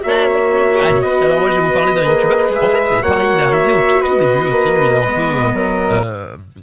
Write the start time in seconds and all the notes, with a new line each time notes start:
0.00 A#3 F#4 C#5 E5
1.01 B3 B4 D#5
2.04 A#3 G#4
2.49 G#3 E5
3.01 A#3 F#4 C#5 F#5
3.52 E5
4.01 B3 B4 D#5
4.51 A#3
5.04 G#3 B3
5.53 F#3 A#4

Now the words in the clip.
Bah, avec plaisir. Allez, alors moi je vais vous parler d'un youtubeur. En fait, pareil, il est arrivé au tout tout début aussi. Lui, il est un peu euh, euh,